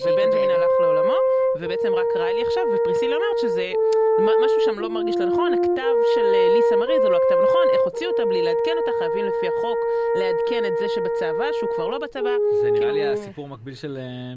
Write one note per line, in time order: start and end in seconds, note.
0.00 1.58 C5
1.62 3.70 A#4
3.70 4.75 A4
4.78 5.81 F4
5.81 6.86 A#4
6.86 7.91 C5
7.93 12.14 A#4
12.17 13.22 G#4